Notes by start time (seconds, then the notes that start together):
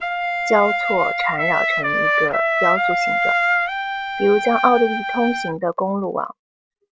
0.00 F5
1.38 E5
1.83 D5
2.32 E5
2.77 F5
3.67 G5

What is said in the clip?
交错缠绕成一个雕塑形状。比如，将奥地利通行的公路网。